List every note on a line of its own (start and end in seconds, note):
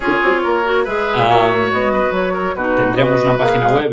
0.00 0.20 C#4
0.00 0.64 F4
0.00 0.41 G#4
0.00 0.85 C#5
0.22 0.43 C4
0.43 0.86 A#3
0.43 0.84 A#4
0.64 0.85 F#4
0.84 1.29 G#3
0.84 1.27 G#4
0.84 1.26 B4
0.84 1.70 E5
1.27 1.71 A#3
1.27 2.55 F#4
1.27 1.92 C#5
1.71 2.11 B3
1.71 2.13 D#5
1.92 2.33 B4
2.11 2.53 F#3
2.11 2.55 C#5
2.33 2.54 A#4
2.55 2.95 B2
2.55 2.98 D#4
2.55 2.98 F#4
2.55 2.94 B4
2.94 3.38 B3
2.94 3.40 F#4
2.94 3.82 B4
2.94 3.37 D#5
3.38 3.62 A#3
3.38 3.82 G#4
3.38 3.81 F5
3.62 3.82 G#3